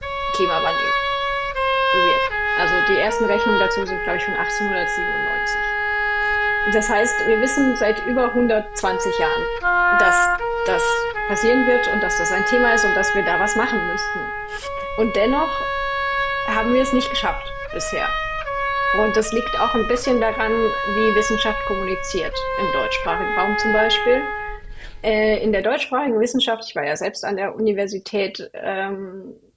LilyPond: \new Staff \with { instrumentName = "oboe" } { \time 4/4 \tempo 4 = 78 cis''2 c''4 gis'4 | ais'4 gis'2.~ | gis'2.~ gis'8 ais'8~ | ais'8 f'4 ais'4 gis'4.~ |
gis'2. cis''4~ | cis''2. dis''4 | cis''4 dis''4 cis''2~ | cis''4 c''4 gis'2 | }